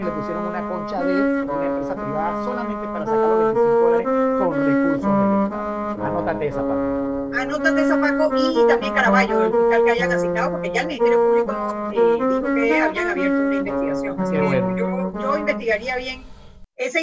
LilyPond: \new Staff \with { instrumentName = "bassoon" } { \time 4/4 \tempo 4 = 123 gis2 cis'4 cis4 | gis2~ gis16 a4 ais8.~ | ais16 c'4 cis'4 g4 gis8.~ | gis16 gis,4 cis2~ cis16 cis'8~ |
cis'4 c'8 ais8 gis8 g8 a8 ais8~ | ais8 f2 ais4 gis8~ | gis8 ais8 c'8 cis'8 dis'8 f'8 cis'4 | cis4 fis2 gis4 | }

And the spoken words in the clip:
y le pusieron una concha de una empresa privada solamente para sacar los 25 dólares con recursos del Estado. Anótate esa, Paco. Anótate esa, Paco, y también Caraballo, el fiscal que hayan asignado, porque ya el Ministerio Público eh, dijo que habían abierto una investigación. Así Qué que bueno. yo, yo investigaría bien ese